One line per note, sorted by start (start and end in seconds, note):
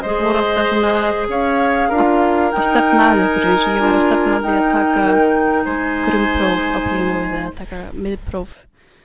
0.00 1.27 G#3
0.00 1.93 G#4
0.00 1.27 C5
0.00 1.25 D#5
1.27 1.90 C#4
1.27 1.88 C#5
1.27 2.51 F5
1.88 2.52 D4
1.88 2.51 F4
1.88 5.63 A#4
2.51 3.76 D#4
2.51 3.79 D#4
2.51 3.14 G5
3.16 4.41 G#5
3.78 4.41 D4
3.78 4.40 F4
4.40 7.52 D#4
4.40 5.03 D#4
4.40 5.64 G5
5.03 5.65 D#3
5.64 7.52 G#3
5.64 7.52 C5
5.64 7.52 G#5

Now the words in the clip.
voru alltaf svona að, að, að stefna að ykkur eins og ég var að stefna að því að taka grunnpróf á píanóið eða taka miðpróf.